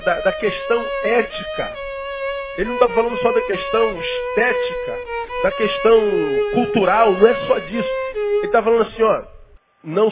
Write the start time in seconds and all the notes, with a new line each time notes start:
0.00 D#5
0.43 C#5
1.30 D#5
1.74 C#5
2.64 B4
2.86 A#4
3.06 B4
3.53 C#5
3.94 B4
5.04 A#4
5.28 B4
5.48 C#5
5.93 G#4
6.82 C#5
7.72 C5
8.13 G#4